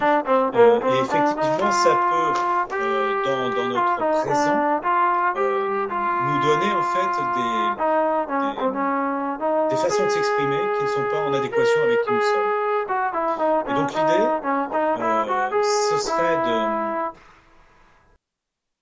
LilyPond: \new Staff \with { instrumentName = "trombone" } { \time 4/4 \tempo 4 = 112 d'8 c'8 ais8 c'8 d'8 dis'8 f'4~ | f'4 g'2 f'8 dis'8 | d'4 f'4 g'4 f'4~ | f'2~ f'8 dis'4 cis'8 |
c'16 cis'4~ cis'16 dis'4 gis'4.~ | gis'4. ais'4 gis'4. | fis'8 e'8 dis'8 cis'8 dis'4 cis'8 dis'8 | e'8 fis'8 gis'4 e'2 | }